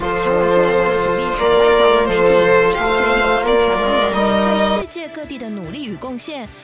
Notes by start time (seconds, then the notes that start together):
0.00 F3 F4 A4 C5
1.38 A#3 A#4 D5
2.05 F3 A4 C5
2.74 A3 C5 F5
3.43 A#3 A#4 D5
3.83 G#3
4.11 G3 D#4 D#5